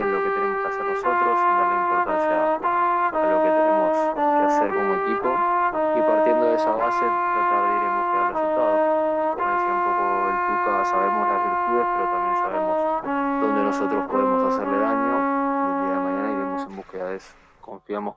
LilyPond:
\new Staff \with { instrumentName = "trombone" } { \time 4/4 \tempo 4 = 115 g'2 f'2 | dis'4 f'4 dis'2 | d'4 g'4 f'4 dis'4~ | dis'4 f'2. |
dis'2 f'2~ | f'1 | dis'4 cis'2 c'4 | cis'1 | }